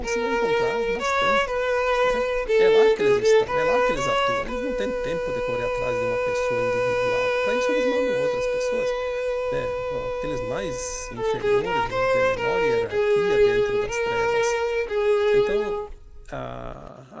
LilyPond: \new Staff \with { instrumentName = "violin" } { \time 4/4 \tempo 4 = 121 ais'2 cis''4 b'4~ | b'4 a'4 gis'8 a'8 b'4 | cis''4 b'2.~ | b'1~ |
b'1~ | b'2~ b'8 a'8 gis'8 ais'8 | c''4 ais'4 gis'2 | ais'2 gis'2 | }